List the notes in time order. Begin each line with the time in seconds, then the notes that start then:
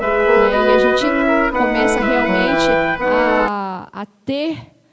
0.00 G#3 G#4 B4 E5
0.25 A#3
0.49 B3 F#4 D#5
0.99 C#4 E4 E5
1.27 A#4
1.50 B3 D#4 B4 F#5
1.73 A3
1.97 G#3 E4 E5
2.25 F#3 F#5
2.47 E3 G5
2.97 B3 D#4 F#5
3.26 A4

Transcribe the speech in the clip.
Né? E a gente começa realmente a, a ter